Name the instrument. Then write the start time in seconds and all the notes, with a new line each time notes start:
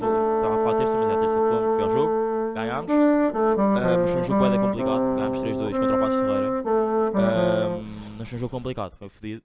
bassoon
0.00 A3
2.87 D4
3.32 A3
3.56 G3
3.81 F3
4.28 G3
4.75 C3
5.70 C4
6.64 A3
7.12 G3
7.33 F3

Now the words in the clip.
estava a falar terça, mas é a terça fomos, fui ao jogo, ganhámos. ah, mas foi um jogo da complicado, ganhámos 3-2 contra o Passos Ferreira. Ahm, mas foi um jogo complicado, foi fodido.